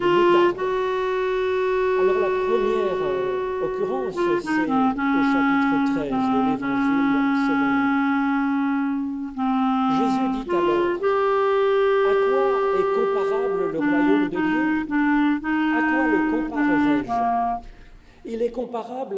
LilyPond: \new Staff \with { instrumentName = "clarinet" } { \time 4/4 \tempo 4 = 109 f'4 fis'2.~ | fis'2.~ fis'8 f'8 | dis'8 c'8 cis'2 c'4 | cis'1~ |
cis'4 c'2 f'4 | g'1~ | g'4 d'4 dis'4 d'4 | dis'2 d'4 ais4 | }